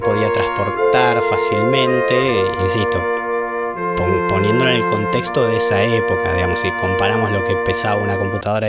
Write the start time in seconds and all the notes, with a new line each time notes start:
0.00 A#3 F4 A#4 C#5
0.76 A3 C5 F5
1.13 A#4
1.50 C5
1.86 D#5
2.24 A#3 A#4 D5
3.74 F3 A4 C5
5.23 A#3 A#4 D5